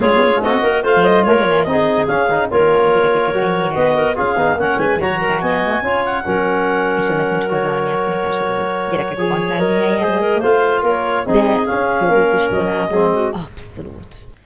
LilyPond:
<<
  \new Staff \with { instrumentName = "clarinet" } { \time 4/4 \tempo 4 = 144 cis''4 dis''4 f''8 dis''8 cis''4 | dis''4 f''4 cis''2~ | cis''4 dis''4 f''4 fis''8 gis''8 | ais''4 gis''4. fis''4.~ |
fis''2 cis''2~ | cis''2. dis''4~ | dis''4 f''4 cis''4 dis''4 | f''2 dis''2 | }
  \new Staff \with { instrumentName = "clarinet" } { \time 4/4 gis'4 a'8 ais'8 c''4 ais'4 | gis'2 ais'2~ | ais'4 b'8 ais'8 gis'4 ais'8 b'8 | cis''8 ais'8 dis''4 cis''4 ais'4~ |
ais'1~ | ais'2 cis''2 | c''8 ais'8 c''4 ais'4 gis'4~ | gis'4 ais'2 gis'8 fis'8 | }
  \new Staff \with { instrumentName = "trombone" } { \time 4/4 f'4 fis'4 f'2 | dis'4 cis'8 dis'8 f'2 | fis'2 f'8 dis'8 cis'4 | fis'2 f'4 cis'4~ |
cis'2 fis'2~ | fis'2 gis'4 ais'4 | gis'4 f'2 dis'4 | cis'2. c'4 | }
  \new Staff \with { instrumentName = "tuba" } { \time 4/4 cis'4 c'8 ais8 a4 ais4 | c'4 cis'4 ais2 | fis4 b4 cis'8 b8 ais8 gis8 | fis4 b4 cis'4 fis4~ |
fis1~ | fis2 f4 fis4 | gis4 a4 ais4 c'4 | cis'4 ais4 fis4 gis4 | }
>>